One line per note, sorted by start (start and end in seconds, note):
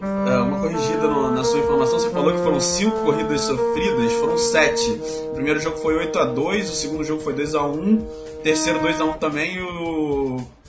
0.00 0.71 G3
0.72 1.41 A3
1.41 2.11 A#3
2.11 2.81 F3
2.83 3.54 A3
3.55 4.95 A#3
4.95 8.47 D#3
8.47 9.18 D#4